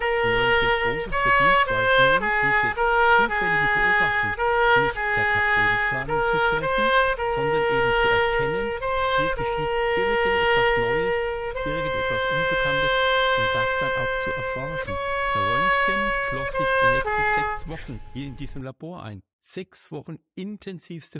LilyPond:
\new Staff \with { instrumentName = "oboe" } { \time 4/4 \tempo 4 = 109 ais'2 cis''4 c''4 | gis'4 ais'4 gis'2 | ais'4 gis'2 ais'4 | c''4 ais'2. |
c''4 ais'2.~ | ais'4 c''2.~ | c''2. cis''4~ | cis''2 c''4 gis'4 | }